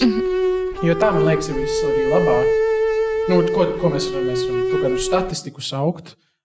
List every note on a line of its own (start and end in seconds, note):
0.00 0.74 F#4
0.75 1.51 G4
1.51 3.77 A4
3.77 5.29 F#4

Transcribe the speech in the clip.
-hmm. Jo tā man liekas, ir viss arī labāk. Nu, ko, ko mēs varam? Mēs varam kaut kādu statistiku saukt